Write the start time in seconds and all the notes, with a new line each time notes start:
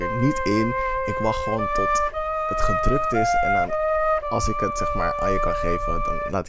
0.00 C5
1.57 D5
2.12 D#5
3.13 F5
3.67 D#5
4.21 D5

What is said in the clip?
er niet in. Ik wacht gewoon tot het gedrukt is. En dan, als ik het zeg maar aan je kan geven, dan laat